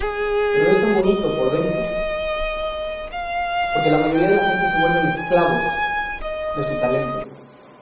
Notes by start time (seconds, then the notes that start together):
0.00 G#4
1.03 D#5
3.11 F5
4.14 G5
5.17 G#5
6.21 D#5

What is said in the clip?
Pero no es tan bonito por dentro. Porque la mayoría de la gente se vuelven esclavos de su talento.